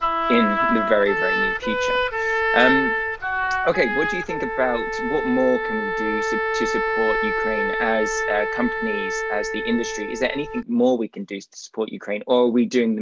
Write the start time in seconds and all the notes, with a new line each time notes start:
0.00 E4
1.06 A4
1.61 B4
2.11 A4
3.21 F#4
3.72 G#4
4.28 A4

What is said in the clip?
in the very, very near future. Um, okay, what do you think about what more can we do to support Ukraine as uh, companies, as the industry? Is there anything more we can do to support Ukraine, or are we doing the